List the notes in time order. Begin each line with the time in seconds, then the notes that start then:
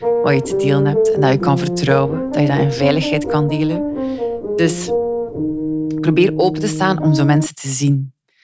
0.02 A#3
0.49 G3
0.93 A3
1.15 G3
1.40 F3
1.87 A#3
2.11 C4
2.30 D4
2.55 A#3
2.79 C4
3.01 D4
3.26 A#3
3.48 D#4
3.71 D4
3.95 C4
4.17 A#3
4.42 G#3
4.62 F3
4.87 A#3
5.35 D#3
6.99 D#4